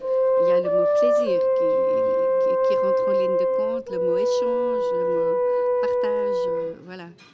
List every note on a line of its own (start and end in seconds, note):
0.00 0.64 C5
0.64 1.26 D5
1.26 3.84 C5
3.86 6.77 B4